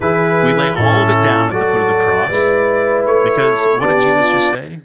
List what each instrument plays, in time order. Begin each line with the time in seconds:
0.00 tuba E3, trombone E4, horn G#4, trumpet B4
0.75 tuba A2, trombone C#4, horn E4, trumpet A4
1.50 tuba F#3, trombone F#4, horn A4, trumpet D5
2.28 tuba G#3, trombone E4, horn B4
3.05 tuba A3, trumpet C#5
3.40 horn A4
3.80 tuba B3, trombone D4, horn G4, trumpet D5
4.19 horn F4